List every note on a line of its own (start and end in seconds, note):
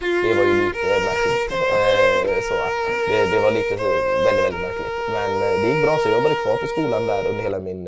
0.01 0.73 F4
0.73 1.48 A#4
1.49 2.24 C5
2.26 3.76 A#4
3.77 4.50 C5
4.50 7.50 A#4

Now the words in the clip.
det var ju lite märkligt. eh, så. Det, det, var lite väldigt, väldigt märkligt. Men eh, det gick bra så jag jobbade kvar på skolan där under hela min